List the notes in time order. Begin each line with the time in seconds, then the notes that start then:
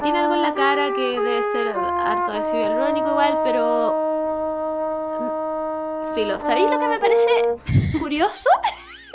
0.00 D4
0.55 G4
1.16 G#4
1.74 F4
2.32 D#4
6.41 D4
6.99 A#3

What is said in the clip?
tiene algo en la cara que debe ser harto de hialurónico igual, pero... Filo, ¿sabéis lo que me parece curioso?